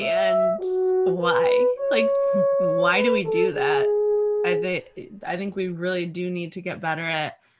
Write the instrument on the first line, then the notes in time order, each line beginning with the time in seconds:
horn
0.00 E5
0.59 F#4
1.18 B4
1.76 C#5
2.93 B4
3.24 A4
3.52 G#4